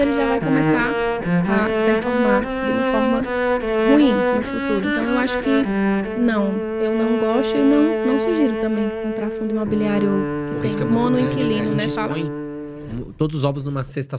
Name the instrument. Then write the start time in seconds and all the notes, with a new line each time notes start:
cello
0.02 A#3
0.41 D#3
0.80 A#3
1.24 F3
1.44 G3
1.62 A3
2.02 B3
2.43 C4
3.24 B3
3.60 A3
4.00 B3
4.44 C#4
4.83 D4
5.04 C#4
5.26 B3
5.43 A3
5.64 G3
6.04 A3
9.66 D3